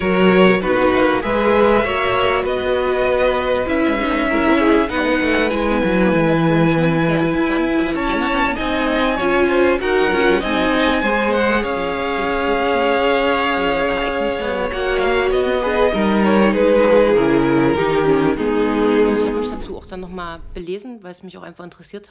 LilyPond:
<<
  \new Staff \with { instrumentName = "violin" } { \time 4/4 \tempo 4 = 98 cis''4 b'4 e''2 | dis''2 e''2 | fis''4 gis''2.~ | gis''4 a''4 gis''2 |
fis''4 gis''4. fis''8 f''4~ | f''1 | fis''8 f''8 dis''4. cis''8 b'4 | ais'2 gis'2 | }
  \new Staff \with { instrumentName = "violin" } { \time 4/4 ais'4 fis'4 b'4 cis''4 | b'2. ais'8 gis'8 | b'1~ | b'4 cis''4 dis''4 cis''8 c''8 |
ais'4 dis''4 c''4 cis''4~ | cis''1~ | cis''4. b'8 ais'4 gis'4~ | gis'4 g'4 dis'2 | }
  \new Staff \with { instrumentName = "viola" } { \time 4/4 fis'4 dis'4 gis'4 fis'4~ | fis'2 e'8 dis'8 e'4 | dis'4 e'2.~ | e'2 dis'4 f'4 |
fis'8 f'8 dis'4 gis'2~ | gis'1 | fis'4. gis'8 dis'2 | e'4 dis'8 cis'8 b2 | }
  \new Staff \with { instrumentName = "cello" } { \time 4/4 fis4 b8 ais8 gis4 ais4 | b2 cis'2 | b8 a8 gis8 fis8 e2 | e'4 cis'4 c'4 cis'4 |
dis'8 cis'8 c'4 gis4 cis'4~ | cis'2.~ cis'8 b8 | ais4 b4 g4 gis4 | cis4 dis4 gis2 | }
>>